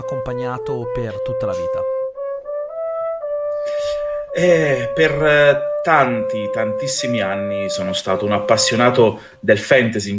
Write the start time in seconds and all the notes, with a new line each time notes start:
0.00 C5
0.27 B4
0.54 A4
0.81 B4
1.09 C5
2.14 C#5
2.44 D5
2.69 E5
3.21 D5
4.28 C#5
5.37 D5
5.92 C5
6.97 D5
8.05 C5